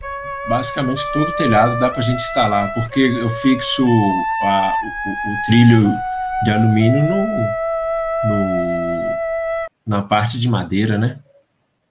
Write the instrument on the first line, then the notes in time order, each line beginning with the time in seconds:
flute
0.01 C#5
0.95 D5
1.91 E5
2.90 C#5
3.86 A5
4.82 G#5
5.82 F#5
6.79 E5